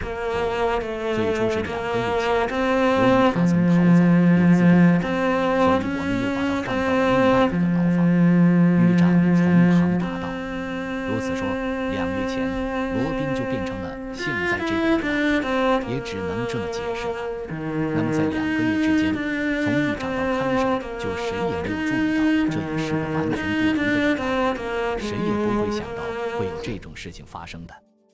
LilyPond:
\new Staff \with { instrumentName = "cello" } { \time 4/4 \tempo 4 = 72 ais4 a4 ais4 c'4 | f2 c'4 cis'4 | c'4 f2. | c'1~ |
c'4 f'8 e'8 d'8 c'8 ais4~ | ais4 dis4 dis'4 d'4 | c'4 ais4 dis'4 dis4 | dis'8 d'8 c'8 ais8 gis4 ais4 | }